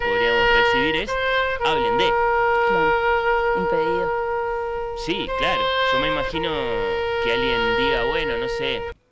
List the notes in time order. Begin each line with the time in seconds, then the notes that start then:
0.00 A#4
1.07 C5
1.59 A#4
5.27 C5
6.33 A#4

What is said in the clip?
podríamos recibir es. Hablen de. claro. Un pedido. Sí, claro. Yo me imagino que alguien diga, bueno, no sé,